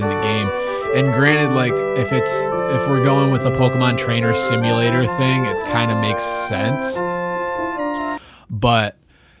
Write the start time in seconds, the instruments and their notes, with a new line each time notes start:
0.00 tuba D4, trombone F#4, horn A4, trumpet D5
0.19 tuba C#4
0.42 tuba B3, horn B4
0.66 trombone G4
0.80 tuba A3, trumpet E5
0.86 horn C#5
1.06 trombone A4
1.24 tuba D3, trombone F#4, horn A4, trumpet D5
1.66 tuba G3, trombone G4, horn B4, trumpet E5
2.08 tuba A3, trombone A4, horn C5
2.30 tuba G3
2.50 tuba F3, trumpet D5
2.91 tuba G3, trombone G4, horn B4
3.34 tuba C3, horn C5, trumpet E5
3.77 tuba C4
4.00 tuba B3
4.19 tuba A3, trombone C4, trumpet F5
4.41 tuba G3
4.60 tuba F3, trombone D4, trumpet G5
4.82 tuba E3, trombone E4
5.02 tuba F3, trombone F4, trumpet A5
5.26 tuba G3
5.46 tuba A3
5.56 trombone E4
5.63 tuba D4, trombone F4, horn D5
5.89 tuba C4
6.07 tuba A#3, trumpet G5
6.50 tuba C4, trombone E4, horn C5
6.94 tuba F3, trombone F4, trumpet A5
7.34 tuba F4
7.58 tuba E4
7.74 tuba D4, horn D5, trumpet A#5
7.97 horn E5